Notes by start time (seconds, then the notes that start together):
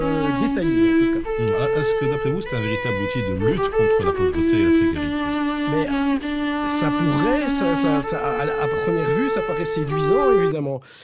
0.00 C#4
0.62 E4
1.25 A4
2.45 B4
3.40 A4
3.57 G4
3.72 A4
4.03 G4
4.16 F#4
4.34 E4
4.94 D4
5.87 C#4
6.22 D4
7.40 C#4
8.03 A4
9.90 G4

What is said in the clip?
détaillé, en tout cas. Hum, Est-ce que d'après vous, c'est un véritable outil de lutte contre la pauvreté et la précarité? Mais ça pourrait, ça, ça, ça- à, première vue, ça paraît séduisant, évidemment.